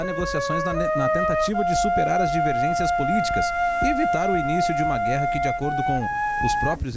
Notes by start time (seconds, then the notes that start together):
0.00 C#5
0.74 D#5
1.52 F5
5.60 F#5
5.99 G#5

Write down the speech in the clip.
há negociações na, na tentativa de superar as divergências políticas e evitar o início de uma guerra que, de acordo com os próprios